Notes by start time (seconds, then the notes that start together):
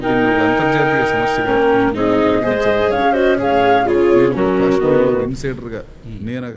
0.00 D#4 A#4 G5
1.45 A#3 C#4
1.94 C4 D#4 G#4 D#5
2.41 G#3 G#4 C5
2.89 C#4 C#5 F5
3.12 F#4 C5 D#5
3.38 G#4 C#5 F5
3.85 C#3 F4 G#4 C#5
4.31 F#3 C#4 F#4 A#4
4.79 D#3 B3 B4